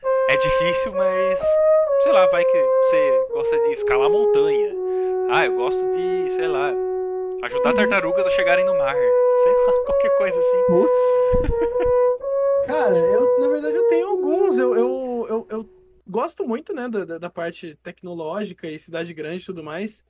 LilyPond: \new Staff \with { instrumentName = "horn" } { \time 4/4 \tempo 4 = 128 c''2 cis''4 dis''4 | cis''4 c''2 ais'4 | gis'2 fis'2~ | fis'1 |
b'4 cis''2 b'4~ | b'4 cis''4 b'2~ | b'8 ais'8 b'4 cis''4 b'4~ | b'4 ais'4 fis'2 | }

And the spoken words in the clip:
é difícil, mas sei lá, vai que você gosta de escalar montanha. Ah, eu gosto de, sei lá, ajudar Uhum. tartarugas a chegarem no mar. Sei lá, qualquer coisa assim. Putz. Cara, eu, na verdade, eu tenho alguns. Eu, eu, eu, eu gosto muito, né, da, da- parte tecnológica e cidade grande e tudo mais.